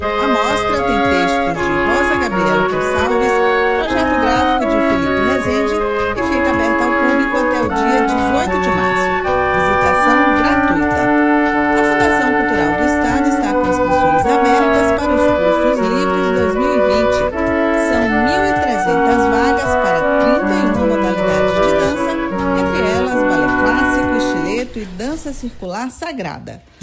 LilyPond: <<
  \new Staff \with { instrumentName = "flute" } { \time 4/4 \tempo 4 = 78 dis''4 f''4 cis''2 | fis''4 gis''8 fis''8 e''8 dis''4. | cis''2 fis''4 a''4 | g''2 fis''2~ |
fis''2 g''8 fis''8 e''8 d''8~ | d''8 cis''4 d''4 e''4 fis''8~ | fis''4. e''8 d''8 cis''8 b'8 d''8~ | d''8 cis''4. b'2 | }
  \new Staff \with { instrumentName = "oboe" } { \time 4/4 c''4 cis''4 gis'4 ais'8 b'8 | cis''4 gis'16 dis''8. cis''4. c''8 | gis'2 a'8 b'8 cis''4 | d''2 a'2~ |
a'4. b'4 cis''4 b'8~ | b'8 ais'4 b'4 a'4.~ | a'8 fis'2~ fis'8 b'4~ | b'4 ais'4 fis'2 | }
  \new Staff \with { instrumentName = "clarinet" } { \time 4/4 gis'2 f'4 fis'4~ | fis'4 dis'4 e'8 fis'8 gis'4 | e'4. dis'8 cis'4 fis'4~ | fis'4 d'2.~ |
d'2~ d'8 cis'4 d'8 | e'8 fis'2 e'4 d'8~ | d'8 cis'4 b8 cis'8 d'8 e'8 fis'8 | g'8 e'8 cis'8 fis'8 d'2 | }
  \new Staff \with { instrumentName = "bassoon" } { \time 4/4 gis4 cis'4 cis4 fis8 gis8 | ais4 c'4 cis'4 gis4 | cis4 cis'8 b8 a8 gis8 fis4 | b4. cis'8 d'4 d4~ |
d8 d'8 cis'8 b4 ais4 b8~ | b8 fis4 b4 cis'4 d'8~ | d'8 ais4 b4 g4 fis8 | e8 cis8 fis4 b,2 | }
>>